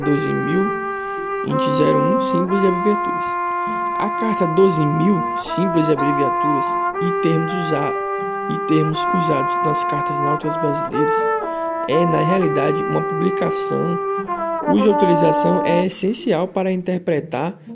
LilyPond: \new Staff \with { instrumentName = "trombone" } { \time 4/4 \tempo 4 = 121 g'2. c'4~ | c'4 f'2.~ | f'2. e'4 | f'2 g'2~ |
g'2 f'2~ | f'4 e'4 a'4 e'4 | f'4 g'2.~ | g'8. f'16 e'8 d'16 c'16 d'2 | }